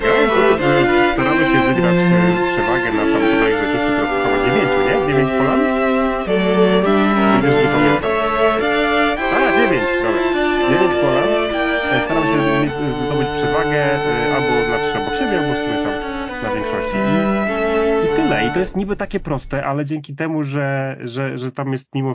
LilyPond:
<<
  \new Staff \with { instrumentName = "violin" } { \time 4/4 \tempo 4 = 103 e''4 f''4 g''4 a''4~ | a''4. g''8 f''2~ | f''8. e''2 d''4 e''16~ | e''8. f''4 e''4 f''4 g''16~ |
g''8. a''2. g''16~ | g''8. a''8 g''8 fis''2~ fis''16~ | fis''1~ | fis''4 e''2 fis''4 | }
  \new Staff \with { instrumentName = "violin" } { \time 4/4 c''8 b'8 c''8 b'8 c''2~ | c''4 a'2 g'4~ | g'2~ g'8. a'4 g'16~ | g'16 ais'8 a'8 b'8 cis''4 d''4 c''16~ |
c''4.~ c''16 d''2~ d''16~ | d''8. cis''4 a'2~ a'16~ | a'1 | b'2 a'2 | }
  \new Staff \with { instrumentName = "viola" } { \time 4/4 a'8 g'8 f'4 e'4 f'4~ | f'4 e'4 d'2~ | d'8. c'2 a4 d'16~ | d'16 cis'8 d'4 a'2 g'16~ |
g'8. f'2. e'16~ | e'16 d'8 e'4 d'2~ d'16~ | d'1~ | d'2 cis'4 a4 | }
  \new Staff \with { instrumentName = "cello" } { \time 4/4 a4 d'4 c'4 f4 | f'4 cis'4 d'4 b4~ | b8. c'2 fis4 g16~ | g8. d4 a4 d'4 e'16~ |
e'8. f'8 e'8 d'8 c'8 ais8 a8 ais16~ | ais8. a4 d2~ d16~ | d2 d'4. cis'8 | b8 a8 g4 a4 d4 | }
>>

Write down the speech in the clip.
Gra jest o tym, że staramy się wygrać e, przewagę na tam bodajże, nie chcę teraz słuchać, dziewięciu, nie? Dziewięć polan? Wyjdzie, że nie pamiętam. A, dziewięć, dobra. Dziewięć polan. E, staramy się mieć, zdobyć przewagę albo na trzy obok siebie, albo w sumie tam na większości. I, i tyle. I to jest niby takie proste, ale dzięki temu, że, że, że tam jest mimo